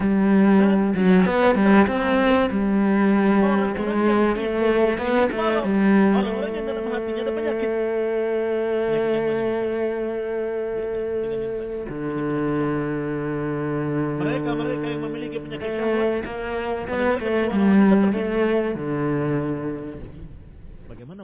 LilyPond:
\new Staff \with { instrumentName = "cello" } { \time 4/4 \tempo 4 = 96 g4. fis8 b8 g8 c'4 | g2 gis4 a4 | b8 a8 g4 a2~ | a1~ |
a2. d4~ | d1~ | d4 a4 ais4 b8 a8 | g4 a4 d2 | }